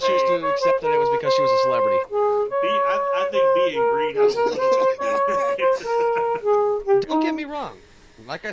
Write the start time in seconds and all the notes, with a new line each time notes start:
0.00 C5
0.40 C#5
0.59 C5
0.81 A#4
1.23 C5
2.09 G#4
2.48 C#5
3.31 C5
3.71 A#4
4.13 G#4
4.33 A#4
4.55 C5
4.95 C#5
5.58 C5
5.83 A#4
6.41 G#4
6.83 G4
7.05 D#4